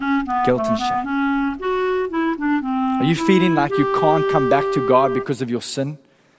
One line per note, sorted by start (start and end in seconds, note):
0.00 0.24 C#4
0.25 0.52 B3
0.55 0.78 A3
0.78 1.03 B3
1.03 1.56 C#4
1.59 2.09 F#4
2.09 2.35 E4
2.37 2.60 D4
2.60 3.13 C4
3.15 3.68 E4
3.68 5.26 G4